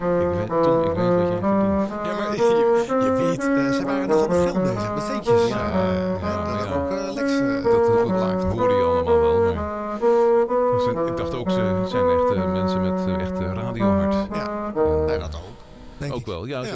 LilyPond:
\new Staff \with { instrumentName = "bassoon" } { \time 4/4 \tempo 4 = 126 f4 e4 f4 g4 | gis4 ais4 c'4 cis'4 | cis8 dis8 f8 fis8 gis4 ais8 gis8 | fis4 gis4 cis4 cis'4 |
ais4 fis4 b4 ais4 | gis4 ais4 b4 e4 | fis4 b4 fis2~ | fis4 g4 gis4 dis4 | }